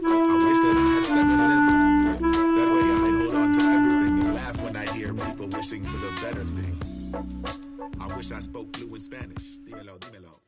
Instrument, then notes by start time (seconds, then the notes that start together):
clarinet
0.00 E4
1.06 D4
2.20 E4
3.29 D4
4.38 C#4